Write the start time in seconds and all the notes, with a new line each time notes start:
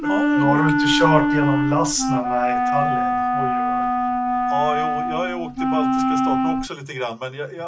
0.00 D4
1.96 C4
2.20 B3
5.54 C4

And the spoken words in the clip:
Ja, Då har du inte kört genom Lasna i Tallinn. Oj, oj, oj. Ja, jo, jag har ju åkt till baltiska staterna också lite grann, men jag, jag,